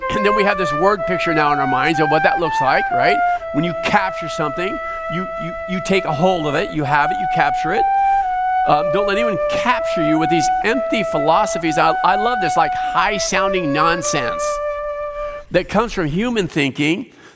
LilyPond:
\new Staff \with { instrumentName = "flute" } { \time 4/4 \tempo 4 = 124 c''4 d''4 e''4 fis''4 | g''4 a''8 g''8 f''4 e''4~ | e''1~ | e''2 fis''2 |
g''4 fis''4 d''2 | e''4 fis''4 e''2 | fis''2. e''8 d''8 | cis''4 d''2. | }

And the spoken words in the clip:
And then we have this word picture now in our minds of what that looks like, right? When you capture something, you, you, you take a hold of it, you have it, you capture it. Um, don't let anyone capture you with these empty philosophies. I, I love this, like high sounding nonsense that comes from human thinking